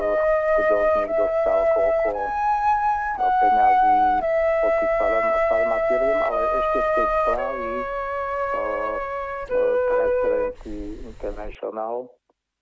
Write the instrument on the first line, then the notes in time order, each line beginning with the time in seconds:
flute
0.00 D#5
1.06 E5
2.12 G#5
3.16 F#5
4.21 E5
6.30 D#5
7.36 C#5
9.48 B4